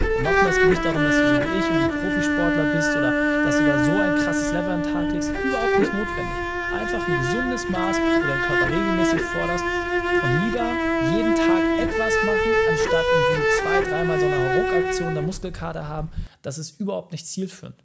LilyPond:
\new Staff \with { instrumentName = "cello" } { \time 4/4 \tempo 4 = 126 a'8 g'8 fis'8 e'8 d'4 e'4 | d'1~ | d'2.~ d'16 g'8.~ | g'16 f'2.~ f'8.~ |
f'16 e'4 f'4 e'4 f'8.~ | f'2~ f'16 e'4.~ e'16~ | e'4 a'2 b'4 | a'8 g'8 fis'2. | }